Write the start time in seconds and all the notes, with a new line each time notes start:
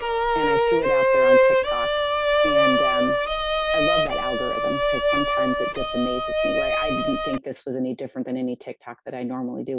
0.00 A#4
0.82 C5
1.64 D5
3.26 D#5
4.09 D5
5.75 D#5